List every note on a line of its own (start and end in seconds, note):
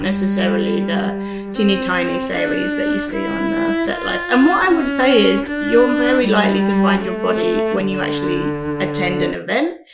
0.01 1.54 G3
1.54 2.32 C4
2.32 3.10 D4
3.12 3.88 E4
3.88 4.66 F4
4.68 5.45 C#4
5.46 6.23 D4
6.23 7.00 G3
7.00 7.78 A3
7.78 9.34 D3